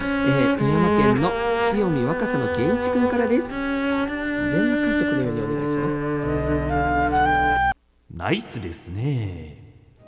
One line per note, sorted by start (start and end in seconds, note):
0.00 0.58 C#4
0.58 1.16 G#3
1.17 1.74 A#3
1.74 3.49 B3
3.50 4.08 C#4
4.08 5.23 D4
5.23 7.56 D3